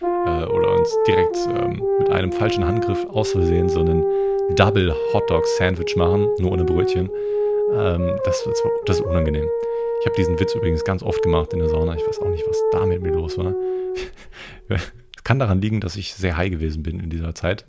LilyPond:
\new Staff \with { instrumentName = "horn" } { \time 4/4 \tempo 4 = 136 f'4 ais'4 a'4 f'4 | g'4 f'2 g'4~ | g'2. ais'4~ | ais'4 gis'4. fis'4. |
gis'2 cis''8 c''8 ais'4 | gis'8 cis''8 ais'2.~ | ais'4 a'4 ais'4 a'8 gis'8 | a'4. g'8 fis'2 | }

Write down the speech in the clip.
äh, oder uns direkt ähm, mit einem falschen Handgriff aus Versehen so einen Double Hotdog Sandwich machen, nur ohne Brötchen. Ähm, das, das, das ist unangenehm. Ich habe diesen Witz übrigens ganz oft gemacht in der Sauna. Ich weiß auch nicht, was da mit mir los war. es kann daran liegen, dass ich sehr high gewesen bin in dieser Zeit.